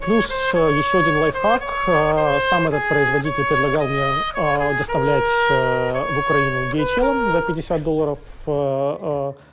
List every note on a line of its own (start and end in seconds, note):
0.00 0.27 C#5
0.29 0.54 C5
0.54 1.33 C#5
1.33 1.59 C5
1.59 2.14 C#5
2.16 2.70 C5
2.70 3.23 G#4
3.23 3.77 C#5
3.79 4.33 D#5
4.34 4.58 C#5
4.58 4.86 G#4
4.87 5.93 A#4
5.93 6.74 C#5
6.77 7.01 B4
7.01 7.55 A#4